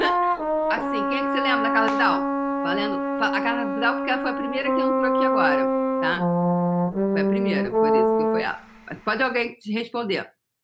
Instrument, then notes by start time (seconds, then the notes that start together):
trombone
0.00 F4
0.38 D#4
0.79 C#4
4.62 C4
6.16 F3
6.92 G3
7.69 A3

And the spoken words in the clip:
assim, quem é que você lembra da Carla Vidal? Valendo. A Carla Vidal, porque ela foi a primeira que entrou aqui agora, tá? Foi a primeira, por isso que foi ela. Pode alguém te responder.